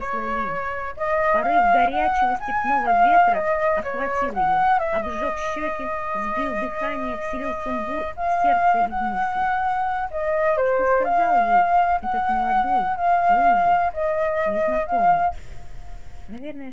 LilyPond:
\new Staff \with { instrumentName = "flute" } { \time 4/4 \tempo 4 = 125 cis''2 dis''4 f''4 | fis''4 gis''4 f''4 dis''4 | cis''4 fis''4 e''8 dis''4.~ | dis''1~ |
dis''4 f''4. fis''4.~ | fis''4 dis''4 c''4 f''4~ | f''4 fis''2 f''4~ | f''4 dis''2 f''4 | }